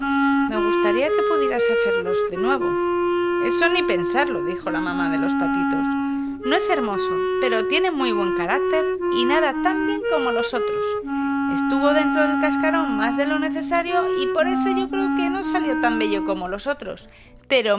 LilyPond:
\new Staff \with { instrumentName = "clarinet" } { \time 4/4 \tempo 4 = 117 cis'4 f'4 gis'4 ais'4 | gis'8 fis'8 f'2.~ | f'4 dis'8 cis'2~ cis'8~ | cis'8 gis'4 fis'2 f'8~ |
f'8 fis'4 f'4 dis'4 ais'8~ | ais'8 gis'4 cis'2~ cis'8~ | cis'2. fis'4 | c'4 cis'4 dis'2 | }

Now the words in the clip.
Me gustaría que pudieras hacerlos de nuevo. Eso ni pensarlo, dijo la mamá de los patitos. No es hermoso, pero tiene muy buen carácter y nada tan bien como los otros. Estuvo dentro del cascarón más de lo necesario y por eso yo creo que no salió tan bello como los otros. Pero